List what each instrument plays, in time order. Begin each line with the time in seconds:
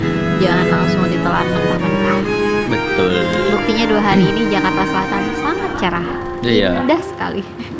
0.00 cello E3, viola B3, violin G#4 E5
1.10 viola C#4
1.34 cello B3, viola D#4, violin F#4 D#5
1.53 violin G#4
1.79 cello G3, violin A#4 C#5
2.22 cello G#3, violin G#4 G#5
2.66 cello A#3, violin A#4 G5
2.87 violin G4
3.09 cello G#3, violin C5 F5
3.56 cello A#3, viola D4, violin A#4
4.00 cello D#3, viola D#4, violin G5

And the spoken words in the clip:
jangan langsung ditelan mentah-mentah. Betul. Buktinya dua hari ini Jakarta Selatan sangat cerah. Iya. indah sekali.